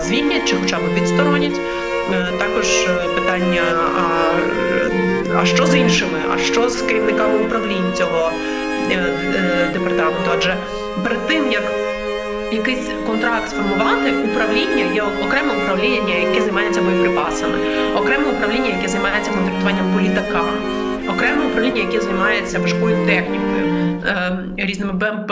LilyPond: <<
  \new Staff \with { instrumentName = "violin" } { \time 4/4 \tempo 4 = 80 ais'4 c''4 cis''4 dis''4 | cis''8 dis''8 cis''4 c''8 ais'8 c''4 | ais'4 c''4 cis''4 gis''4 | f''4 cis''4 dis''2~ |
dis''4. f''16 fis''16 f''4 gis''4 | f''4 dis''4 cis''4 dis''4 | f''2 dis''2 | f''8 dis''8 cis''4 c''4 ais'4 | }
  \new Staff \with { instrumentName = "violin" } { \time 4/4 f'4 a'4 ais'4 c''4 | cis''8 c''8 ais'4. a'16 g'16 a'4 | f'2. gis'4~ | gis'4 ais'4 c''2~ |
c''2 gis'2~ | gis'8 cis''8 c''4 ais'4 gis'4~ | gis'4 ais'2 gis'8 fis'8 | f'2~ f'8 dis'8 d'4 | }
  \new Staff \with { instrumentName = "viola" } { \time 4/4 cis'4 f'2 fis'4 | f'2.~ f'8 dis'8 | cis'4 c'4 ais4 dis'4 | cis'8 dis'8 f'8 g'8 gis'2~ |
gis'4 dis'4 cis'4 dis'4 | cis'8 gis'4 fis'8 f'4 dis'4 | cis'2. c'4~ | c'4 ais4 a4 ais8 d'8 | }
  \new Staff \with { instrumentName = "cello" } { \time 4/4 ais4 f4 ais4 a4 | ais8 c'8 cis'8 dis'8 f'4 f4 | ais4 a4 ais4 c'4 | cis'4 ais4 gis2~ |
gis2 cis'4 c'4 | cis'4 gis4 ais4 c'4 | cis'8 c'8 ais8 gis8 fis4 gis4 | a4 ais4 f4 g8 f8 | }
>>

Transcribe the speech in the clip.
звільнять чи хоча б відсторонять. Е, Також е, питання: а, а що з іншими? А що з керівниками управлінь цього е, департаменту? Адже перед тим як Якийсь контракт сформувати управління є окреме управління, яке займається боєприпасами, окреме управління, яке займається контрактуванням по літакам, окреме управління, яке займається важкою технікою, е, різними БМП.